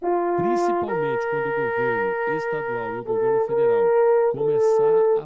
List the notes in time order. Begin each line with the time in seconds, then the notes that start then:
0.02 F4
0.87 A#4
3.05 A4
3.48 A#4
4.36 A4